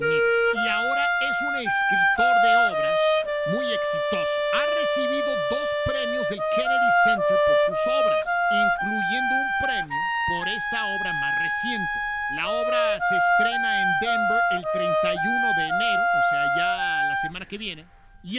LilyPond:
\new Staff \with { instrumentName = "clarinet" } { \time 4/4 \tempo 4 = 111 ais'4 f''2 g''4 | f''4 dis''4 d''2~ | d''2.~ d''8. dis''16~ | dis''16 f''4 d''4 dis''4 f''8.~ |
f''16 g''2 ais''4 gis''8.~ | gis''2. dis''4 | f''4 g''4 f''4 dis''4 | g''4 f''2 g''4 | }